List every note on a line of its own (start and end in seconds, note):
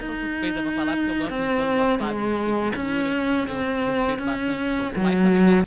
0.00 1.28 D#4
1.29 1.99 C4
1.99 2.72 G#3
2.75 3.47 C#4
3.47 4.18 C4
4.18 4.91 C#4
4.95 5.64 F#3